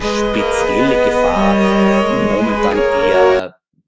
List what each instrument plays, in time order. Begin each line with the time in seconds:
0.00 cello G#3, viola G#4, violin B4 D#5
0.34 cello A#3
0.67 cello B3
1.35 cello G3, viola A#4, violin C#5
2.03 cello G#3
2.37 viola G#4, violin B4
2.73 cello A#3, violin A#4 C#5
3.09 viola F#4